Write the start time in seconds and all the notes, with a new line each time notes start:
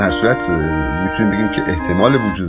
0.00 D4 F4 A#4 F5
0.58 D#4 G5
1.18 D4
1.78 C4 C5 G#5